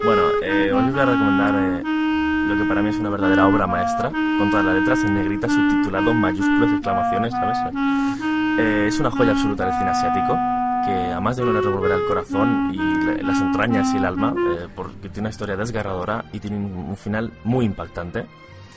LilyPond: \new Staff \with { instrumentName = "clarinet" } { \time 4/4 \tempo 4 = 132 gis'4 dis'8 c'8 cis'2 | dis'2. d'4 | ais4 dis'2. | d'4 dis'4 d'4 ais4 |
b4 cis'4 dis'2 | cis'4 b2.~ | b4 fis'4 gis'4 cis'4 | dis'4 cis'4 c'4 cis'8 f'8 | }